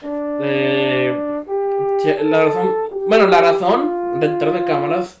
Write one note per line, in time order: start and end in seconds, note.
0.02 1.46 D4
1.46 2.17 G4
2.17 2.89 A4
2.91 3.62 G4
3.62 5.06 F4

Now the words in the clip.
eh, la razón, bueno, la razón detrás de cámaras